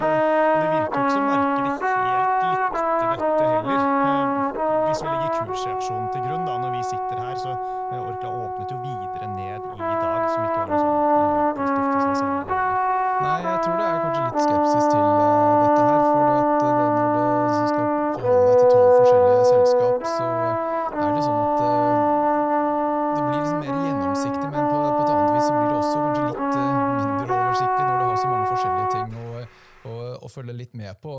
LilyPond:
\new Staff \with { instrumentName = "trombone" } { \time 4/4 \tempo 4 = 66 dis'4 cis'4 fis'4 e'8 dis'8 | cis'4 dis'8 e'8 fis'2~ | fis'2~ fis'8. e'4 d'16~ | d'8. cis'4 fis'4 e'4 d'16~ |
d'1 | b2 e'4 d'4~ | d'2 cis'4 d'4~ | d'4 cis'4 fis'2 | }